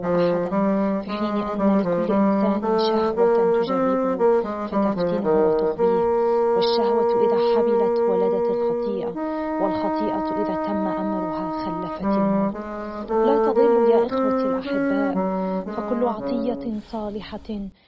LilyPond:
\new Staff \with { instrumentName = "bassoon" } { \time 4/4 \tempo 4 = 115 f4 g4 gis4 g8 f8 | g4 a4 ais4 c'4 | ais8 gis8 g8 f8 dis4 ais4~ | ais1~ |
ais4. dis'2~ dis'8~ | dis'2. g4 | gis4 a4 ais4 c'4 | cis'4 fis4 gis4 cis4 | }